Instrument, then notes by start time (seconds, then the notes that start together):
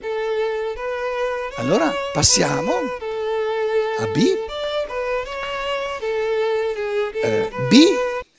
violin
0.02 A4
0.76 B4
1.50 C#5
2.28 B4
2.99 A4
4.48 D5
4.89 B4
5.25 C#5
6.00 A4
6.75 G#4
7.13 A4
7.51 B4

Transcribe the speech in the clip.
Allora passiamo a B. Eh, B